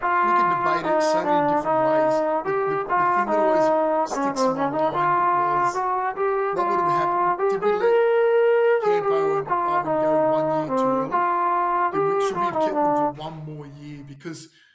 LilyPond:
\new Staff \with { instrumentName = "trombone" } { \time 4/4 \tempo 4 = 146 f'2 dis'4 d'4 | dis'2 g'4 f'4 | dis'2 cis'8 c'8 cis'8 dis'8 | f'2 fis'4 g'4 |
f'2 g'8 gis'8 ais'4~ | ais'4. gis'8 g'4 f'4 | dis'2 c'4 f'4~ | f'4 g'4 f'8 dis'8 d'4 | }